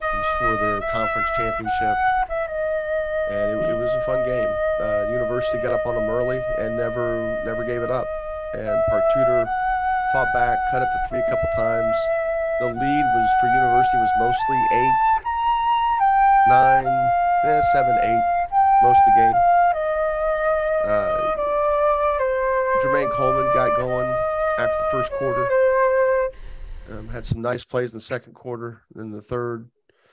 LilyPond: \new Staff \with { instrumentName = "flute" } { \time 4/4 \tempo 4 = 73 dis''4 e''4 fis''8. e''16 dis''4~ | dis''1~ | dis''2~ dis''8 e''4 fis''8~ | fis''4. e''2 fis''8~ |
fis''4. a''4 ais''4 g''8~ | g''8 f''2 g''4 f''8 | dis''2 d''4 c''4 | d''4 dis''4. cis''8 c''4 | }